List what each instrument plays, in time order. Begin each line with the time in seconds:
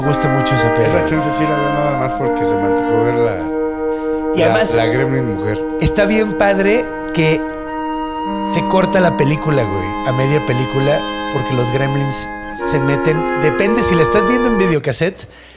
0.00 bassoon C4, clarinet D#4, oboe G4, flute D#5
0.56 bassoon A#3
1.11 bassoon G#3, oboe C5, flute F5
2.19 bassoon A#3, clarinet D4, oboe A#4
3.28 bassoon D#3, clarinet D#4, flute G5
6.58 bassoon D#4
7.65 flute A#5
8.25 bassoon G3
9.26 bassoon G#3, oboe C5, flute G#5
12.57 bassoon C#4, clarinet F4, oboe A#4
13.11 bassoon C4, oboe G#4
13.64 bassoon A#3, oboe D5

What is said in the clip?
gusta mucho esa peli. Esa güey. chance sí la veo nada más porque se me antojó ver la. Y la- además- La Gremlin mujer. Está bien padre que se corta la película, güey, a media película, porque los gremlins se meten, depende si la estás viendo en videocassette,